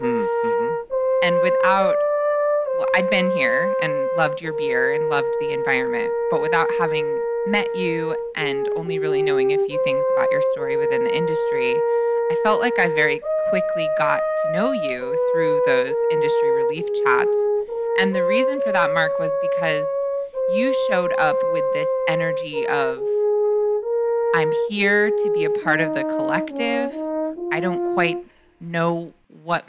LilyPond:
\new Staff \with { instrumentName = "horn" } { \time 4/4 \tempo 4 = 68 ais'4 c''4 d''4 c''4~ | c''4 ais'2.~ | ais'4. gis'8 g'4 c''4 | ais'2. dis''4~ |
dis''4 b'4 ais'4 gis'4 | ais'8 c''8 cis''2 c''4~ | c''4. ais'8 gis'4 ais'4 | gis'4 dis'4 cis'8 dis'8 f'4 | }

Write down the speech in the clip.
Mm, mm-hmm. And without well, I'd been here and loved your beer and loved the environment, but without having met you and only really knowing a few things about your story within the industry, I felt like I very quickly got to know you through those industry relief chats. And the reason for that, Mark, was because you showed up with this energy of, I'm here to be a part of the collective. I don't quite know what